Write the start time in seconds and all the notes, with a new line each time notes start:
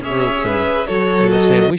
0.00 C#4 G#4 C#5 E5
0.45 B4
0.86 F#3 F#4 A4 C#5
1.31 D#5